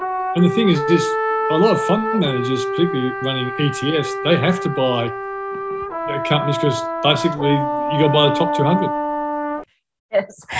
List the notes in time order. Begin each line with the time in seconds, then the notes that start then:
0.00 F#4
0.37 G4
0.75 A4
2.24 G4
5.90 E4
7.40 D4